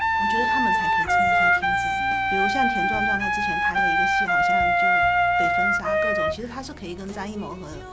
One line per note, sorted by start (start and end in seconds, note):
0.00 1.06 A5
1.07 1.60 F5
1.61 3.19 G5
3.19 3.72 G#5
3.74 4.27 G5
4.27 5.83 F5
5.83 6.36 D#5